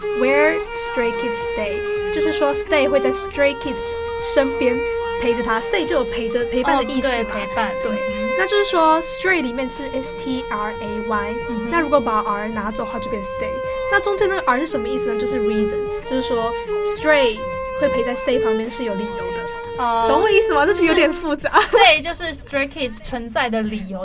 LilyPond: \new Staff \with { instrumentName = "violin" } { \time 4/4 \tempo 4 = 90 gis'4 ais'4. gis'4. | g'4 ais'2.~ | ais'2 c''2~ | c''2 ais'2~ |
ais'2. c''4~ | c''2 gis'2 | ais'4 gis'8 ais'8 c''4. a'8 | ais'2 a'4 f'4 | }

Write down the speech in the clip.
Where Stray Kids Stay，就是说 Stay 会在 Stray Kids 身边。陪着他，stay 就有陪着陪伴的意思嘛？哦、对，陪伴。对，嗯、那就是说，stray 里面是 s t r a y，、那如果把 r 拿走的话，就变 stay。那中间那个 r 是什么意思呢？就是 reason，就是说 stray 会陪在 stay 旁边是有理由的。哦，懂我意思吗？这是有点复杂。stay 就是 stray kids 存在的理由的。